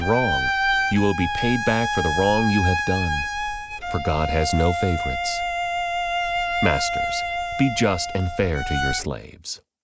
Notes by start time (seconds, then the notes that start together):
0.00 G5
0.95 G#5
3.81 F5
8.52 F#5